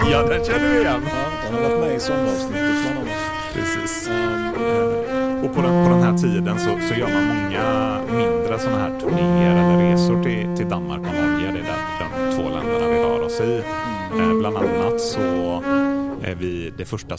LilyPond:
\new Staff \with { instrumentName = "double bass" } { \time 4/4 \tempo 4 = 119 ais4 d'4 dis'4 ais4 | c'4 d'4 dis'4 e'4 | f'4 ais4 c'4 f4~ | f4 f'8 e'8 d'4 c'4 |
ais4 c'4 f2~ | f2 d'4 dis'4 | c'4 ais2 dis'4 | a4 ais4 c'4 cis'4 | }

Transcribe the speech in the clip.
Ja, den känner vi igen. Ja, den har varit med i sångavsnittet bland annat. Precis. Eh, och på den, på den här tiden så, så gör man många mindre sådana här turnéer eller resor till, till Danmark och Norge. Det är där, de två länderna vi rör oss i. Eh, bland annat så är vi det första